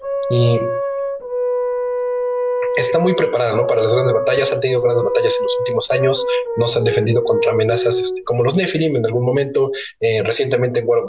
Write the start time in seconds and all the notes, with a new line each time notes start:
0.00 C#5
1.20 B4
3.46 C#5
4.66 B4
5.89 C#5
6.15 B4
6.45 A#4
6.77 G#4
7.09 A#4
7.66 F#4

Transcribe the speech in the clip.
y está muy preparada ¿no? para las grandes batallas, han tenido grandes batallas en los últimos años, no se han defendido contra amenazas este, como los Nephilim en algún momento, eh, recientemente en War of